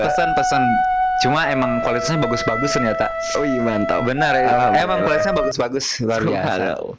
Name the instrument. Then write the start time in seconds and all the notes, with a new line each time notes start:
flute
0.00 F#5
1.35 E5
4.14 F#5
4.84 D#5